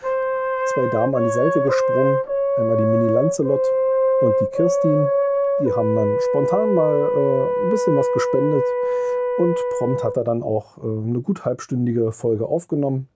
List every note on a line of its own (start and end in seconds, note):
0.02 1.13 C5
1.13 1.67 C#5
1.67 2.24 C5
2.26 3.40 C#5
3.41 4.52 C5
4.52 5.65 C#5
5.65 10.18 B4